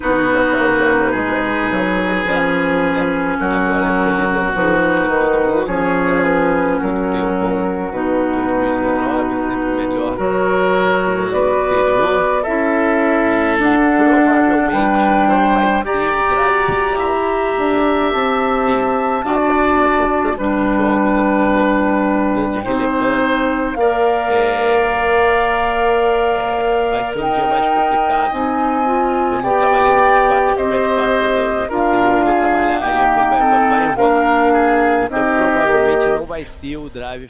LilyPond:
<<
  \new Staff \with { instrumentName = "flute" } { \time 4/4 \tempo 4 = 53 b'2. ais'4 | b'4 cis''8 b'8 ais'4 b'4~ | b'4 cis''4 d''4 e''4 | fis''4 g''4 ais''2 |
a''2 g''2~ | g''4 f''2. | g''4 gis''4 g''4 dis''4 | f''4 g''4 f''4 dis''4 | }
  \new Staff \with { instrumentName = "oboe" } { \time 4/4 fis'4 gis'2 fis'4~ | fis'4 gis'4 fis'2~ | fis'4 ais'4 b'4 a'4~ | a'4 b'8 c''8 d''4 e''4~ |
e''4 d''4 b'2 | c''4 d''2. | dis''2 d''4 c''4 | ais'8 gis'8 g'8 a'8 ais'8 gis'8 g'4 | }
  \new Staff \with { instrumentName = "clarinet" } { \time 4/4 dis'2 cis'2 | dis'4 cis'2 dis'4~ | dis'4 fis'2 e'4 | d'2 g'2~ |
g'4 fis'4 d'2 | dis'4 ais'2.~ | ais'4 dis'8 f'8 g'2 | f'4 ais8 c'8 d'4 dis'8 g'8 | }
  \new Staff \with { instrumentName = "bassoon" } { \time 4/4 b8 ais8 gis8 fis8 f4 fis4 | f8 dis8 f4 fis4 b,4~ | b,4 fis4 b4 cis'4 | d'4 g4 g'8 fis'8 e'8 d'8 |
c'4 d'4 g2 | c'4 ais2. | dis'4 c'4 b4 c'4 | d'4 dis'4 ais4 c'8 ais8 | }
>>